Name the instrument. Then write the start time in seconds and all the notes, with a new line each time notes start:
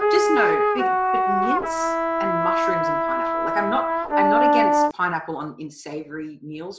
trombone
0.00 G#4
0.78 F#4
1.62 E4
4.09 D4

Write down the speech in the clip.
Just no, big, but mince and mushrooms and pineapple. Like I'm not, I'm not against pineapple on in savory meals.